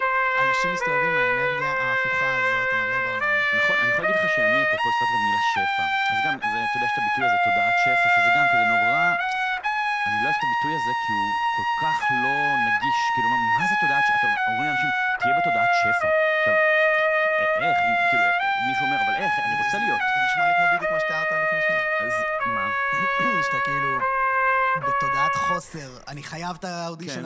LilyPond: \new Staff \with { instrumentName = "trumpet" } { \time 4/4 \tempo 4 = 75 c''4 b'4 c''2 | d''4 dis''4 ais''4 g''4 | gis''4 f''2~ f''8 fis''8 | gis''4 ais''2 gis''4 |
ais''4 gis''4 fis''4 f''4 | dis''2 f''4 g''4 | gis''4 fis''8 f''8 dis''2 | cis''2 c''4 cis''4 | }